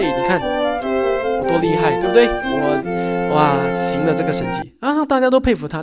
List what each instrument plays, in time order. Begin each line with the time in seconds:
0.00 tuba F4, horn F4, violin C5, flute A5
0.39 tuba B3, horn D4, violin D5, flute G5
0.63 flute F5
0.79 tuba C4, horn G4, violin C5, flute E5
1.01 tuba A#3
1.21 tuba A3, horn C4, flute F5
1.40 tuba G3, violin A#4, flute G5
1.61 tuba F3, horn F4, violin A4, flute A5
2.01 tuba A#3, violin D5, flute G5
2.42 tuba C4, horn E4, violin C5
2.63 violin G4
2.82 tuba F3, horn C4, violin A4, flute F5
4.41 violin A#4, flute G5